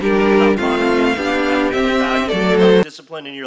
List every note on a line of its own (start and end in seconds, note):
0.00 0.58 G3
0.00 0.57 D4
0.00 0.57 G4
0.00 0.56 A#4
0.56 1.16 A3
0.56 1.15 C4
0.56 1.14 F4
0.56 1.70 F5
1.16 1.73 B3
1.16 1.72 D4
1.16 2.27 G4
1.71 2.27 C4
1.71 2.31 C4
1.71 2.28 E5
2.27 2.83 F#3
2.27 2.83 A3
2.27 2.83 A4
2.27 2.57 D5
2.57 2.83 C5